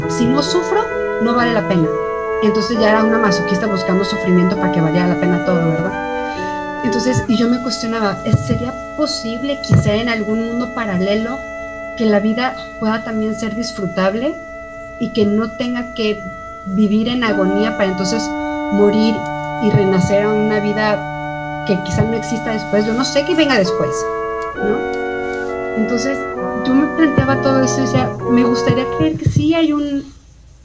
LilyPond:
<<
  \new Staff \with { instrumentName = "trumpet" } { \time 4/4 \tempo 4 = 66 b'2 cis''4 d''4 | e''4 fis''4. g''8 a''4 | e''1~ | e''1~ |
e''2. fis''4~ | fis''1~ | fis''2 cis''4 fis''4 | e''4 d''2 cis''4 | }
  \new Staff \with { instrumentName = "horn" } { \time 4/4 gis'8 a'8 b'4. a'8 gis'4 | a'2 b'4 a'4~ | a'1~ | a'1~ |
a'1~ | a'1~ | a'2. fis'4~ | fis'2 f'4 fis'4 | }
  \new Staff \with { instrumentName = "trombone" } { \time 4/4 e'2. d'4 | e'4 d'2. | cis'1~ | cis'1~ |
cis'2. d'4~ | d'1~ | d'2 e'4 cis'4~ | cis'4 fis4 gis4 ais4 | }
  \new Staff \with { instrumentName = "tuba" } { \time 4/4 e8 fis8 gis8 e8 a4 b4 | cis'4 d'4 b4 fis8 g8 | a1~ | a1~ |
a2. d'4~ | d'4 d2.~ | d2 a4 ais4~ | ais4 b4 b,4 fis4 | }
>>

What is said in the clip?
Si no sufro, no vale la pena. Entonces ya era una masoquista buscando sufrimiento para que valiera la pena todo, ¿verdad? Entonces, y yo me cuestionaba, ¿sería posible quizá en algún mundo paralelo que la vida pueda también ser disfrutable y que no tenga que vivir en agonía para entonces morir y renacer a una vida que quizá no exista después, yo no sé qué venga después, ¿no? Entonces, yo me planteaba todo eso y decía, me gustaría creer que sí hay un